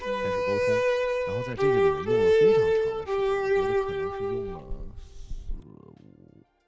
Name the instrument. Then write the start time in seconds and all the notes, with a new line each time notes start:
violin
0.00 B4
1.57 G4
2.05 A4
3.04 G4